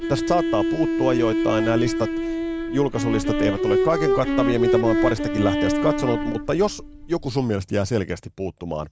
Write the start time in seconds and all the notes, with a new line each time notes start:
0.00 E4
2.95 C#4
3.24 D4
3.56 F#4
3.90 G4
4.24 C#4
4.54 F#4
4.84 E4
5.16 D4